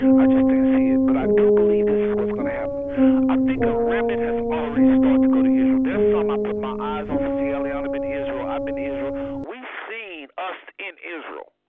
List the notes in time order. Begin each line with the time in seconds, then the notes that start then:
0.00 C4
1.22 G#3
2.39 C#4
2.96 C4
3.59 A#3
4.75 C4
5.91 G#3
7.10 C#4